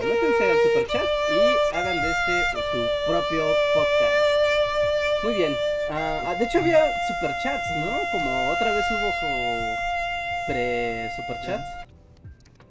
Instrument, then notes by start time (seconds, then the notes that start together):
violin
0.00 A#4
0.88 D5
1.73 F5
2.55 D5
5.96 F5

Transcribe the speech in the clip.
anótense al super chat y hagan de este su propio podcast. Muy bien. Ah, ah, de hecho había superchats, ¿no? Como otra vez hubo pre superchat.